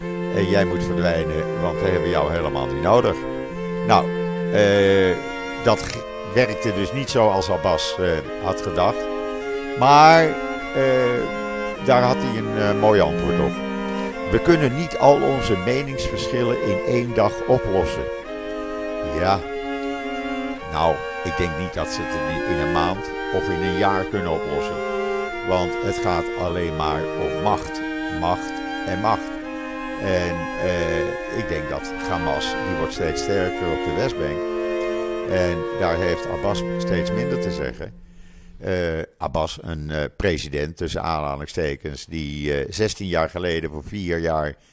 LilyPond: <<
  \new Staff \with { instrumentName = "violin" } { \time 4/4 \tempo 4 = 51 c''1 | f''4 dis''4 cis''4 dis''4 | f''2 dis''2 | f''4. c''4 cis''4 dis''8~ |
dis''8 f''4 g''4 gis''4 g''8~ | g''8 f''2 dis''4 g''8~ | g''4 gis''2 g''4 | f''4 dis''4 cis''4 c''4 | }
  \new Staff \with { instrumentName = "violin" } { \time 4/4 a'4 g'8 a'8 ais'4 a'4 | ais'4 c''4 ais'4 gis'4~ | gis'4 cis''8 c''8 ais'8 g'8 gis'8 ais'8 | c''8 cis''4 c''4 ais'4 gis'8~ |
gis'4. cis''4 c''4 ais'8~ | ais'8 c''4 ais'2~ ais'8~ | ais'4 c''2 ais'4 | gis'8 ais'8 c''4 ais'4. a'8 | }
  \new Staff \with { instrumentName = "viola" } { \time 4/4 f'4 g'4 f'8 e'8 f'4~ | f'2. dis'4 | cis'2 dis'8 cis'8 c'4~ | c'8 ais4 f'2 dis'8~ |
dis'8 cis'8 c'8 ais'4 dis'8 f'8 g'8~ | g'8 gis'8 g'8 f'4 g'4 dis'8~ | dis'2 f'8 dis'8 cis'8 dis'8 | f'1 | }
  \new Staff \with { instrumentName = "cello" } { \time 4/4 f4 e4 c4 f4 | cis'4 a4 ais4 c'4 | cis'8 c'8 ais8 gis8 g8 dis8 f8 g8 | a8 ais4 a4 ais4 c'8~ |
c'8 cis'4 ais4 c'8 d'8 dis'8~ | dis'8 gis4 ais4 dis4 dis'8 | cis'4 c'4 f'4 ais8 c'8 | cis'4 a4 ais4 f4 | }
>>